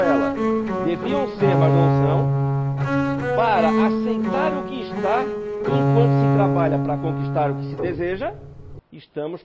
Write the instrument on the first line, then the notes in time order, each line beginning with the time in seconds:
double bass
0.00 C#4
0.35 A3
0.67 F#3
1.07 G#3
1.41 C#3
2.84 C#4
3.20 B3
3.54 A3
4.24 F#3
4.95 G#3
5.67 C#3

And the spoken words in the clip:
ela deviam ser, mas não são, para aceitar o que está enquanto se trabalha para conquistar o que se deseja, estamos